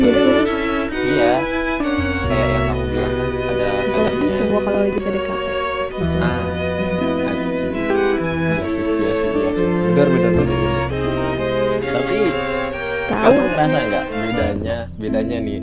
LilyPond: <<
  \new Staff \with { instrumentName = "violin" } { \time 4/4 \tempo 4 = 132 d''4 e''4 fis''4 gis''4 | fis''4 e''4 dis''2~ | dis''2. cis''4~ | cis''4 dis''2.~ |
dis''4 e''8 fis''8 gis''4 cis''4~ | cis''4 c''2 cis''4 | dis''2 f''2 | g''4 gis''4 g''4 f''4 | }
  \new Staff \with { instrumentName = "violin" } { \time 4/4 a'2 b'2 | cis''2 b'2~ | b'2. cis''4~ | cis''4 b'2.~ |
b'2. a'4~ | a'2. ais'4 | gis'8 ais'8 c''4 cis''2~ | cis''4 c''2~ c''8 d''8 | }
  \new Staff \with { instrumentName = "viola" } { \time 4/4 fis'4 e'4 fis'4 e'4 | cis'4 fis'2.~ | fis'1~ | fis'1~ |
fis'4 e'2.~ | e'4 f'2. | dis'4 gis'2. | ais'4 dis'2~ dis'8 d'8 | }
  \new Staff \with { instrumentName = "cello" } { \time 4/4 d'4 cis'4 dis'4 e'4 | ais2 b2~ | b2. ais4~ | ais4 b2.~ |
b4 gis4 e4 a4~ | a4 f2 ais4 | c'4 gis4 cis'4 c'4 | ais4 c'8 d'8 dis'8 c'8 a8 b8 | }
>>